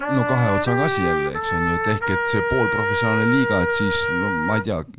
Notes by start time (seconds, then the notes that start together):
0.00 D4
0.65 G4
1.34 A4
2.00 A#4